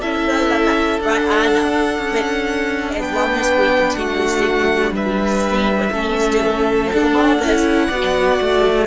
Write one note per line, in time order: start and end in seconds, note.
0.00 0.99 C#4
0.00 1.01 E4
0.00 2.95 A4
0.00 0.99 E5
0.99 1.98 D4
0.99 2.99 F#5
1.06 5.92 D4
1.98 2.96 C#4
2.97 3.95 B3
2.97 3.97 B4
2.97 3.94 G5
3.94 4.91 A3
3.94 4.94 F#4
3.94 4.92 F#5
4.91 5.89 G3
4.91 5.92 B4
4.91 6.92 E5
5.92 6.90 A3
5.92 6.90 C#4
5.92 7.86 A4
6.92 7.42 D4
6.92 7.39 D4
6.92 8.85 F#5
7.39 7.88 C#4
7.39 7.92 E4
7.86 8.39 B3
7.86 8.84 D5
7.93 8.85 F#4
8.40 8.85 A3